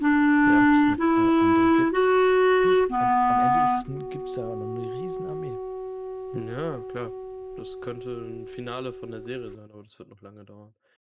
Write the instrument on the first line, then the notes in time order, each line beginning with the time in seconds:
clarinet
0.00 D4
0.97 E4
1.92 F#4
2.88 B3
3.81 F#4